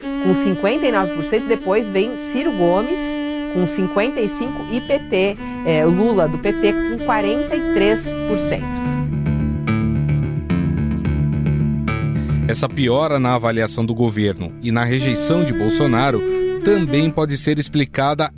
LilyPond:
\new Staff \with { instrumentName = "viola" } { \time 4/4 \tempo 4 = 112 cis'4 d'4. cis'8 d'4~ | d'1~ | d'2 b2 | e'4 d'4 e'4 d'4 |
b4 e'2.~ | e'1~ | e'1 | d'4 e'4 fis'4 e'8 d'8 | }